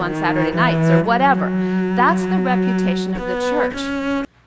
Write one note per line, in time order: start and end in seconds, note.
0.00 0.53 D#3
0.54 1.04 E3
1.04 3.14 F#3
3.18 3.70 B3
3.73 4.25 C#4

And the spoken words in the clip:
on Saturday nights, or whatever. That's the reputation of the church.